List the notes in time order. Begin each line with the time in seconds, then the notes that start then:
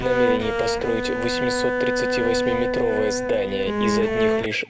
0.01 B3
0.40 A#3
0.83 B3
3.65 G#3
4.04 A3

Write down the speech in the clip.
намерении построить 838-метровое здание из одних лишь